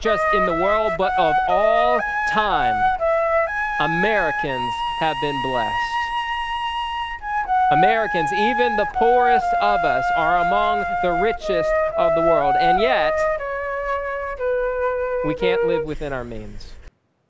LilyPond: \new Staff \with { instrumentName = "flute" } { \time 4/4 \tempo 4 = 121 dis''4 e''4 fis''4 dis''4 | gis''4 fis''4 e''4 gis''4~ | gis''4 ais''2.~ | ais''2~ ais''8 gis''8 fis''4 |
gis''2 fis''4 f''4~ | f''2. dis''4 | e''4 fis''8. e''16 dis''4 cis''4~ | cis''4 b'2 ais'4 | }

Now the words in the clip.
just in the world, but of all time. Americans have been blessed. Americans, even the poorest of us, are among the richest of the world. And yet, we can't live within our means.